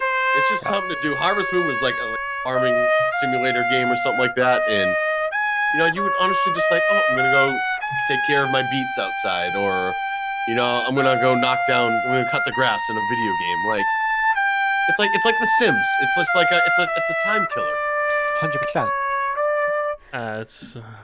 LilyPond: \new Staff \with { instrumentName = "trumpet" } { \time 4/4 \tempo 4 = 96 c''4 cis''2. | dis''4 f''2 dis''4~ | dis''8 gis''4 cis''4 dis''4 f''8 | fis''8 gis''4 g''2~ g''8~ |
g''4. f''2~ f''8 | ais''2 a''4 g''4 | a''4 g''4 f''4 e''4 | d''2 cis''4 d''4 | }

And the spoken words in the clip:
it's just Yeah. something to do. Harvest Moon was like a like farming simulator game or something like that. And you know, you would honestly just like, oh, I'm gonna go take care of my beats outside, or you know, I'm gonna go knock down, I'm gonna cut the grass in a video game. Like it's like it's like The Sims. It's just like a it's a it's a time killer. Hundred percent. Uh, it's uh,